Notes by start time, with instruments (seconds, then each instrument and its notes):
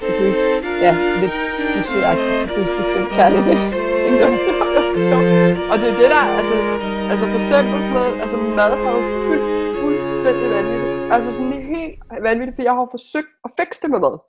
0.00 cello C4, viola D#4, violin A4 C5
0.62 cello D4, viola F4, violin A#4 F5
1.23 cello D#4, viola D#4, violin G5
1.56 viola D4
1.84 cello A3, viola C4, violin C5 F5
2.15 violin D#5
2.46 cello A#3, viola F4, violin A#4 D5
3.09 cello G3, viola G4, violin D#5
3.70 cello A3, viola F4, violin C5
4.32 cello A#3, violin D5
4.64 violin A#4
4.94 cello F3, violin A4 C5
5.54 cello A#3, violin A#4 D5
6.20 cello G#3
6.78 cello G3, viola D#4, violin D#5
8.02 cello G#3, violin G#4 C5
8.81 viola F4
9.11 viola F#4
9.42 viola D#4
9.72 cello C#3, viola F4, violin C#5